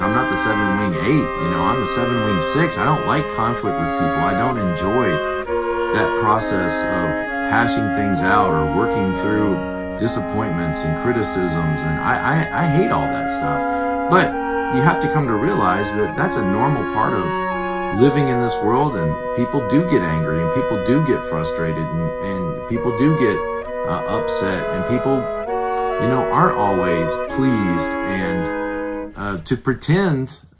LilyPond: <<
  \new Staff \with { instrumentName = "flute" } { \time 4/4 \tempo 4 = 66 c''4 dis''2. | f''4 dis''4 cis''4 dis''4 | f''2 dis''2~ | dis''4.~ dis''16 f''2 g''16~ |
g''8. gis''2 ais''8 gis''8 fis''16~ | fis''8. dis''2.~ dis''16~ | dis''4 cis''4 dis''4 e''4 | fis''8 e''8 dis''4 cis''4 b'4 | }
  \new Staff \with { instrumentName = "oboe" } { \time 4/4 g'4 c''2. | cis''4 c''4 ais'4 gis'4~ | gis'4 ais'2 gis'4~ | gis'2.~ gis'8. ais'16~ |
ais'8. c''4 cis''2~ cis''16~ | cis''8. b'2.~ b'16~ | b'4 cis''4 b'2 | cis''4 b'4 gis'2 | }
  \new Staff \with { instrumentName = "clarinet" } { \time 4/4 dis'4 g'2 gis'4~ | gis'4. fis'8 f'4 dis'4 | cis'2. c'4~ | c'4.~ c'16 cis'2~ cis'16~ |
cis'8. dis'4 f'4 fis'8 f'8 fis'16~ | fis'1~ | fis'2. gis'4 | fis'2 e'4 dis'4 | }
  \new Staff \with { instrumentName = "bassoon" } { \time 4/4 c'4. cis'8 c'4 gis4 | cis'4 gis4 ais4 c'4 | cis'4 ais4 fis4 gis4~ | gis4.~ gis16 cis'4 b4 ais16~ |
ais8. gis4 cis'4 fis4 ais16~ | ais8. b2.~ b16~ | b4 ais4 b8 ais8 gis4 | ais4 b4 cis'4 gis4 | }
>>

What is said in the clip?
I'm not the seven wing eight. You know, I'm the seven wing six. I don't like conflict with people. I don't enjoy that process of hashing things out or working through disappointments and criticisms. And I, I, I hate all that stuff. But you have to come to realize that that's a normal part of living in this world. And people do get angry and people do get frustrated and, and people do get uh, upset, and people, you know, aren't always pleased. And uh, to pretend